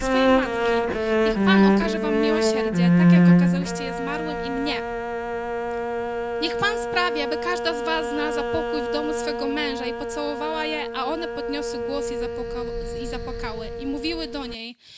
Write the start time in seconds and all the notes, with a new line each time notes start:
0.00 C4
0.43 A#3
0.93 A3
1.35 G3
1.83 A3
2.72 F3
3.64 A#3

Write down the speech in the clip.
swojej matki. Niech Pan okaże wam miłosierdzie, tak jak okazałyście je zmarłym i mnie. Niech Pan sprawi, aby każda z was znalazła pokój w domu swego męża i pocałowała je, a one podniosły głos i, zapłaka, i zapłakały. I mówiły do niej,